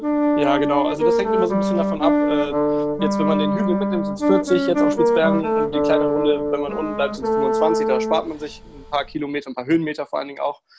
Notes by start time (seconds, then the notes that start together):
0.00 D4
0.98 A#3
1.22 A3
1.48 G3
1.98 D4
2.49 D3
2.97 G3
4.18 D4
4.46 C#4
4.74 D4
4.96 A#3
5.22 G3
5.42 A3
5.71 D3
6.67 G#3
7.21 A3